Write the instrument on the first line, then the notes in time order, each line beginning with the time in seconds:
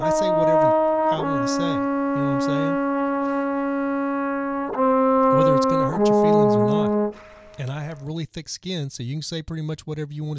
trombone
0.00 D#4
1.20 C#4
4.74 C4
5.95 G#3